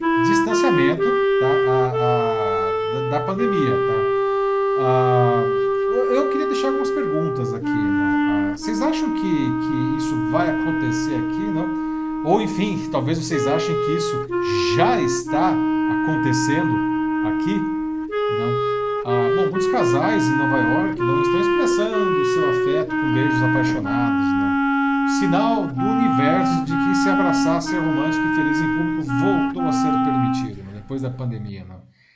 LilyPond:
\new Staff \with { instrumentName = "clarinet" } { \time 4/4 \tempo 4 = 63 e'8 f'8 g'4 a'4. g'8~ | g'1 | d'4 dis'2.~ | dis'2 gis'4 f'4 |
dis'2. gis'4 | g'8 fis'16 f'16 dis'4 f'4 fis'4 | dis'4 cis'2 c'4 | cis'4 dis'4. cis'8 c'4 | }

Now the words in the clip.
distanciamento tá? A, a, da, da pandemia, tá? Ah, eu queria deixar algumas perguntas aqui, não? Ah, vocês acham que, que isso vai acontecer aqui, não? Ou enfim, talvez vocês achem que isso já está acontecendo aqui, não? Ah, bom, muitos casais em Nova York não estão expressando seu afeto com beijos apaixonados, não. Sinal do universo de que se abraçar, ser romântico e feliz em público voltou a ser permitido, não? depois da pandemia, não.